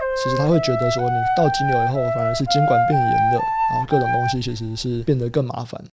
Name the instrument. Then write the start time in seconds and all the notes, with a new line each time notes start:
flute
0.00 C5
0.50 E5
0.98 F#5
1.43 G5
1.94 E5
2.46 F5
2.92 G5
3.37 A5
3.90 G5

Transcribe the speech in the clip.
其实他会觉得说，你到金流以后，反而是监管变严了，然后各种东西其实是变得更麻烦。